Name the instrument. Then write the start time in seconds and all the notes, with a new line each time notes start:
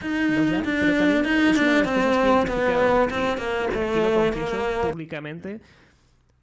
cello
0.01 D#4
0.64 D4
1.24 D#4
1.55 D4
1.84 C4
2.47 B3
3.10 C4
3.37 A#3
3.73 A3
4.32 A#3